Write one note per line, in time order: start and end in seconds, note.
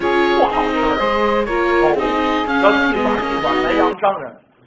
0.00 0.49 C#4
0.00 0.48 F4
0.00 0.73 G#4
0.00 0.49 C#5
0.49 0.99 C4
0.49 0.97 D#4
0.49 1.45 D#5
0.73 0.97 A#4
0.97 1.47 G#3
0.97 1.47 G#4
0.97 1.46 C5
1.45 1.94 A#3
1.45 1.97 F4
1.45 1.95 A#4
1.45 1.94 C#5
1.94 2.43 C4
1.94 2.45 D#4
1.94 3.44 G#4
1.94 2.47 D#5
2.45 2.93 C#4
2.45 2.94 C#4
2.45 2.95 F5
2.93 3.18 G#3
2.93 3.18 B3
2.93 3.93 D#5
3.20 3.42 A#3
3.20 3.43 C#4
3.42 3.91 B3
3.42 3.67 D#4
3.42 3.70 F#4
3.67 3.92 E4
3.67 3.93 G#4